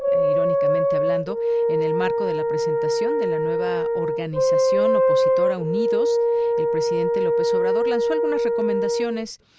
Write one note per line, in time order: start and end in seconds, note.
0.00 1.24 C#5
1.26 4.32 A#4
4.32 5.56 C5
5.57 9.28 A#4